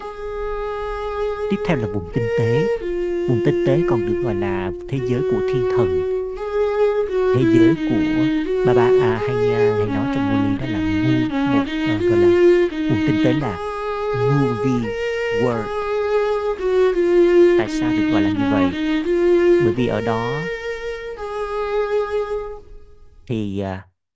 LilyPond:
\new Staff \with { instrumentName = "viola" } { \time 4/4 \tempo 4 = 85 gis'2. ais'4 | f'2. fis'4~ | fis'4 gis'4 fis'8 e'8 dis'4 | fis'4 gis'4 cis'4 dis'4 |
cis'8 dis'8 f'4 dis'4 gis'4~ | gis'4 ais'4 gis'4. fis'8 | f'4 dis'4 cis'8 dis'8 f'4 | ais'2 gis'2 | }